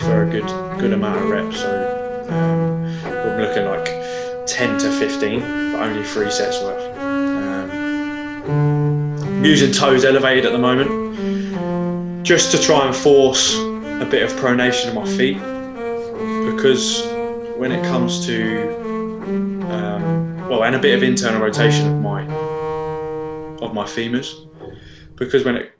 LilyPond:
\new Staff \with { instrumentName = "double bass" } { \time 4/4 \tempo 4 = 78 e8 fis8 g8 a8 b4 e4 | b2 cis'4 d'4 | b4 cis'4 d'4 d4 | g4 c'8 ais8 a8 g8 f4 |
c'4. a8 d'8 c'8 b8 g8 | c'8 ais8 a4 ais4 f4 | ais8 a8 g8 f8 e8 fis8 g4 | d4 dis2. | }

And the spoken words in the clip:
for a good good amount of reps. So um, I'm looking like 10 to 15, but only three sets worth. Um, I'm using toes elevated at the moment just to try and force a bit of pronation of my feet because when it comes to um, well and a bit of internal rotation of my of my femurs because when it